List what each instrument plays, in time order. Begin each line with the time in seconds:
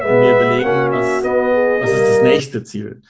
0.00 tuba G#3, trombone B3, horn B4, trumpet E5
0.58 tuba A#3, trombone C#4, horn F#4, trumpet F#5
0.91 trumpet E5
1.22 trombone B3, tuba B3, trumpet D#5
1.53 horn G#4
1.80 tuba G3, trombone A#3, horn A#4